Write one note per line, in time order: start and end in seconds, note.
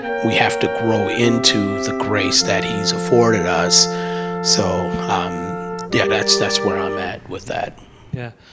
0.00 1.18 A#3
0.00 1.18 A#4
0.00 1.23 C#5
0.00 1.20 G5
1.18 2.39 C4
1.18 2.36 G4
1.18 5.92 C5
1.18 2.38 E5
2.36 5.89 F3
2.36 5.89 A4
2.36 5.90 F5
5.89 7.07 G3
5.89 7.08 G4
5.89 7.10 A#4
5.89 7.08 D5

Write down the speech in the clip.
We have to grow into the grace that He's afforded us. So, um, yeah, that's that's where I'm at with that. Yeah.